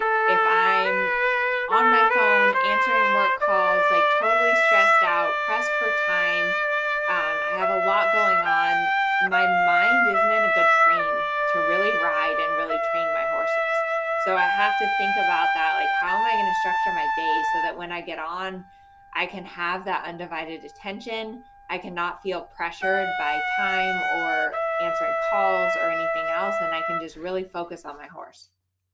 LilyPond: \new Staff \with { instrumentName = "trumpet" } { \time 4/4 \tempo 4 = 71 a'4 b'4 a'8 b'8 c''4 | d''4 e''4 d''2~ | d''4 e''4 g''4 f''4 | e''4 d''2 e''4~ |
e''4 g''2 a''4~ | a''4 g''2.~ | g''2. fis''4~ | fis''4 e''2. | }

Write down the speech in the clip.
if I'm on my phone answering work calls, like totally stressed out, pressed for time, um, I have a lot going on, my mind isn't in a good frame to really ride and really train my horses. So I have to think about that like how am I going to structure my day so that when I get on I can have that undivided attention. I cannot feel pressured by time or answering calls or anything else and I can just really focus on my horse.